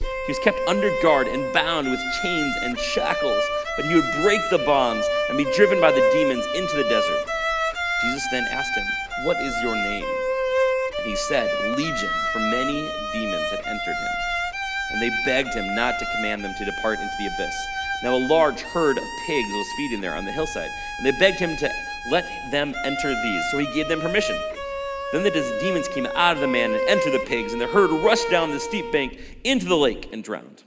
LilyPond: \new Staff \with { instrumentName = "violin" } { \time 4/4 \tempo 4 = 66 c''2 f''4 d''4 | e''4 d''4 c''4 d''4 | e''8 f''8 g''4 f''4 c''4 | d''4 e''4 dis''4 f''4 |
g''4 f''4 g''2~ | g''8 ais''4. gis''2~ | gis''4 f''4 dis''4 cis''4~ | cis''4 c''4 ais'2 | }